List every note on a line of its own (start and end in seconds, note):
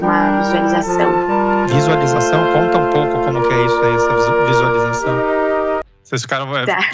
0.00 0.84 G3
0.00 0.42 D4
0.00 0.81 A#4
0.00 0.83 G5
0.42 0.84 E4
0.81 1.27 F3
0.81 4.99 F4
0.81 1.23 A4
0.81 1.70 A5
1.27 1.68 G3
1.27 1.67 A#4
1.67 3.35 A3
1.67 3.33 C5
1.67 3.33 F5
3.33 5.02 A#3
3.33 5.82 A#4
3.33 4.99 D5
4.99 5.82 D#4
4.99 5.82 G4
4.99 5.82 D#5